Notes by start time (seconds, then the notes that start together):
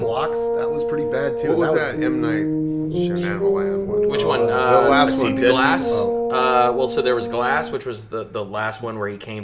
0.00 A#3
1.93 D#3
2.92 F3
3.38 G3
3.87 G#3
4.35 A#3
4.87 C4
5.81 A#3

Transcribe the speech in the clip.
Blocks. That was pretty bad too. What And was that, M Night Shyamalan one? Which Oh, one? the Uh, last let's one. the Glass. People? Uh, well, so there was Glass, which was the, the last one where he came